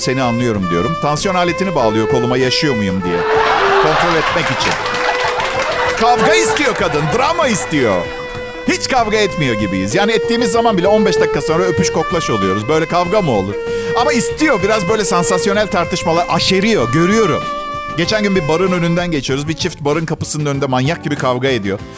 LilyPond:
\new Staff \with { instrumentName = "viola" } { \time 4/4 \tempo 4 = 100 c''4 d''4 c''4 a'4 | b'4 a'4 g'8 c''4. | b'4 c''8 b'8 a'4 b'4~ | b'2. c''4~ |
c''8 ais'4. a'4 ais'4 | d''4 c''4. ais'4. | c''4 ais'4 c''2 | d''2 c''2 | }